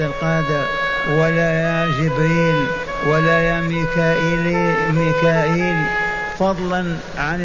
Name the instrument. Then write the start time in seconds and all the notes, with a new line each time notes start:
oboe
0.00 C#5
1.62 D#5
2.06 B4
2.86 C#5
3.71 B4
4.52 A4
4.94 B4
5.34 A4
5.59 G#4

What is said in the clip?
القادر ولا يا جبريل ولا يا ميكائيل ميكائيل. فضلا عن